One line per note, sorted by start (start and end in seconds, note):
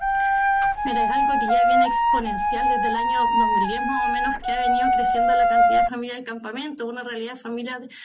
0.00 0.73 G5
0.75 1.48 G#5
1.48 1.84 F5
1.84 2.21 A#5
2.24 2.94 G#5
2.94 3.64 A#5
3.64 4.37 G#5
4.42 5.15 F#5
5.15 5.88 F5